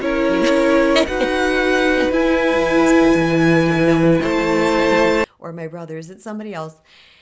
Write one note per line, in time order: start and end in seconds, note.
0.00 1.05 C#4
0.00 1.07 E4
0.00 1.07 A#4
0.00 1.06 C#5
1.06 2.11 D#4
1.06 2.12 F#4
1.06 4.21 B4
1.06 2.11 F#5
2.11 3.14 E4
2.11 5.24 E4
2.11 4.23 G#5
3.14 4.20 E3
4.21 5.24 A3
4.21 5.24 C5
4.21 5.24 A5